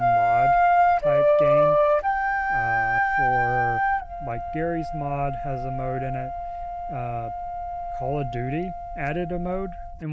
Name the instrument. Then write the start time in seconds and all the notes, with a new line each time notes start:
flute
0.00 F5
1.01 D5
2.01 G5
4.00 F5